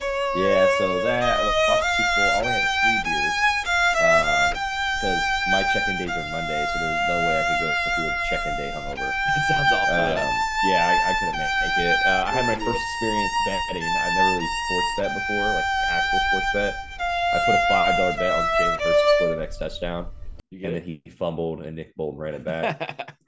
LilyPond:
\new Staff \with { instrumentName = "violin" } { \time 4/4 \tempo 4 = 99 cis''2 dis''4 f''4 | g''4 gis''4 f''8 e''8 f''8 g''8~ | g''2 f''2~ | f''2~ f''8. g''4~ g''16~ |
g''8. a''2 g''4~ g''16~ | g''16 a''8 ais''2 a''4 ais''16~ | ais''8. g''2.~ g''16 | f''2 e''4 d''4 | }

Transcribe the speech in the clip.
Yeah, so that I watched the Super Bowl. I only had three beers. Um, because my check-in days are Monday, so there's no way I could go through a check-in day hungover. It sounds awful. Um, yeah, yeah I, I, couldn't make it. Uh, I had my first experience betting. I've never really sports bet before, like actual sports bet. I put a five dollar bet on Jalen Hurts to score the next touchdown, and then he fumbled and Nick Bolton ran it back.